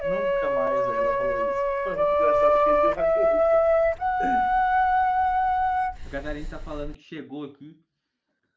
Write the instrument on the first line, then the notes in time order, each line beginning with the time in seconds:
flute
0.00 C#5
1.95 D5
2.96 E5
3.98 F#5